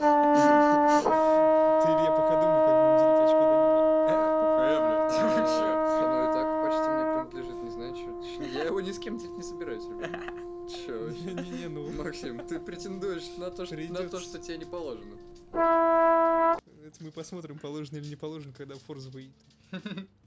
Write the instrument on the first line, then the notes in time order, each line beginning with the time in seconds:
trombone
0.00 D4
1.08 D#4
7.26 F4
15.55 E4